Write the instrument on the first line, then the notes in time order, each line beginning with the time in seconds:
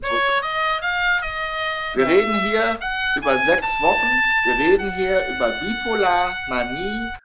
oboe
0.02 C#5
0.42 D#5
0.81 F5
1.21 D#5
1.97 E5
2.80 F#5
3.22 G#5
3.61 A5
4.78 F#5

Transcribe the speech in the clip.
zurückgenommen. Wir ja. reden hier über sechs Wochen. Wir reden hier über Bipolar, Manie,